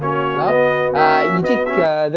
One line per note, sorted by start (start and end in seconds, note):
0.00 0.46 A#3
0.00 0.48 C#4
0.00 1.86 F#4
0.00 0.45 C#5
0.45 0.93 B3
0.45 0.96 B3
0.45 0.92 D#5
0.93 1.40 A#3
0.93 1.42 C#4
0.93 1.42 E5
1.41 1.86 B3
1.41 1.65 B3
1.41 1.65 D#5
1.65 1.86 C#4
1.65 1.86 E5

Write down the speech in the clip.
خلاص؟ آه يجيك the